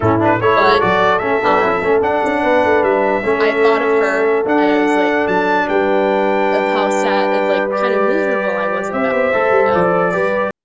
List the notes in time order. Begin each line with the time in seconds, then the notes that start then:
0.00 A2 C#4 E4 A4
0.19 D4 B4
0.40 A3 E4 A4 C#5
0.59 G#3
0.79 F#3 F#4 D5
1.19 A3 C#4 E5
1.42 B3 D4
1.60 C#4 E4
1.81 A3 C#4
2.01 D4 F#5
2.24 C#4
2.42 B3 B4
2.64 A3
2.82 G3 E5
3.23 A3 C#4 A4
4.45 D4 F#5
5.27 F#3 A5
5.67 G3 B4 G5
7.70 G4 D5
8.92 C4 C5 E5
9.11 B3
9.33 A3 A4
9.51 G3
9.74 F3 D5
10.12 G3 G4 B4